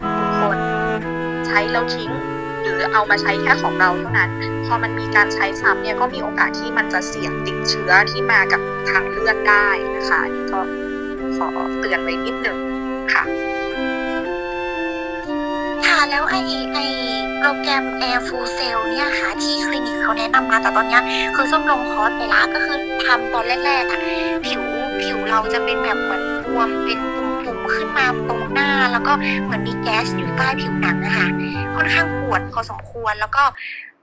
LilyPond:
<<
  \new Staff \with { instrumentName = "oboe" } { \time 4/4 \tempo 4 = 59 e'8 fis'8 gis'4 a'4 b'4 | a'2 d''2~ | d''2. e''4~ | e''4 g''4 a''4 ais''8 a''8 |
b''16 g''4.~ g''16 a''4 ais''4 | a''2 g''4 a''4 | g''4 f''4 e''4 d''8. c''16 | b'8 c''8 a'2 g'4 | }
  \new Staff \with { instrumentName = "clarinet" } { \time 4/4 b4 e'4. a'8 gis'8 fis'8 | e'2 d'4 fis'4 | g'1~ | g'4 c''2 d''4 |
e''2 c''4 d''4 | e''4 d''4. c''4. | d''8 b'8 a'4 g'8 e'8 a'8 fis'8 | d'4 e'4 d'2 | }
  \new Staff \with { instrumentName = "cello" } { \time 4/4 gis8 a8 b4 cis'4 d'4 | cis'4. b8 a2 | b4 c'4 d'4 c'4~ | c'4 g'8 e'8 f'2 |
g'2 f'2 | g'4 f'4 g'4 f'8 e'8 | d'4 c'8 d'8 e'8 c'8 a4 | g4. fis16 e16 fis4 b4 | }
  \new Staff \with { instrumentName = "tuba" } { \time 4/4 e2 cis4 e4 | a,4 a8 g8 fis4 d4 | g4 a4 b4 c'4~ | c'4 e'8 c'8 f'8 e'8 d'4 |
c'2 f'8 e'8 d'4 | c'4 d'4 e'4 f'4 | b8 g8 a8 b8 c'4 fis8 d8 | g4 c4 d4 g,4 | }
>>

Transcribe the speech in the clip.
บุคคลใช้แล้วทิ้งหรือเอามาใช้แค่ของเราเท่านั้นพอมันมีการใช้ซ้ำเนี่ยก็มีโอกาสที่มันจะเสี่ยงติดเชื้อที่มากับทางเลือดได้นะคะ อันนี้ก็ขอเตือนไว้นิดหนึ่งค่ะค่ะแล้วไอไอ โปรแกรม Air Full Cell เนี่ยค่ะ ที่คลินิกเขาแนะนำมาแต่ตอนเนี้ย คือส้มลงคอร์สไปแล้วก็คือทำตอนแรกๆอะผิวผิวเราจะเป็นแบบเหมือนบวมเป็นตุ่มๆขึ้นมาตรงหน้า แล้วก็เหมือนมีแก๊สอยู่ใต้ผิวหนังอะค่ะค่อนข้างปวดพอสมควรแล้วก็